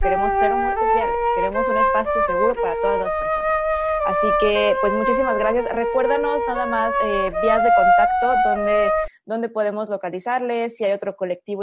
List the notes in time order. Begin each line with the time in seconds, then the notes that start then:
0.01 G4
0.76 A4
0.99 A#4
1.53 C5
2.04 D5
2.27 C5
2.55 A#4
3.03 D#5
4.00 D5
4.54 C5
5.56 A#4
6.54 C#5
7.32 D#5
7.56 F5
8.06 F#5
8.55 D#5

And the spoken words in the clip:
Queremos cero muertes viales, queremos un espacio seguro para todas las personas. Así que, pues muchísimas gracias. Recuérdanos nada más eh, vías de contacto donde, donde podemos localizarles, si hay otro colectivo